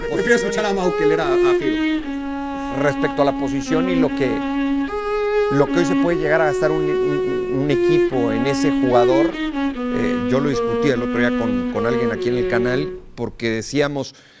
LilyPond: \new Staff \with { instrumentName = "viola" } { \time 4/4 \tempo 4 = 148 ais'2 gis'4 f'4 | dis'4 cis'2.~ | cis'4 c'4 cis'2 | gis'2 cis'4 fis'4~ |
fis'2. f'4 | cis'2 fis'8 e'8 dis'8 cis'8 | b2 ais4 b4~ | b4 ais4 fis2 | }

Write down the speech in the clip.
posición... Prefiero escuchar a Mau que leer a Figo. Respecto a la posición y lo que lo que hoy se puede llegar a gastar un, equipo en ese jugador, eh, yo lo discutí el otro día con, alguien aquí en el canal, porque decíamos,